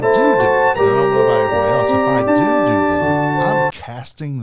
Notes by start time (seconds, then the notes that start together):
0.00 A3 E4 C5 A5
0.37 F#4
0.75 G3 G4 A#4 A#5
1.12 A3 C5
1.48 A#3 D5
1.87 C4
2.26 D4 A5
2.99 D3 F#4
3.35 C5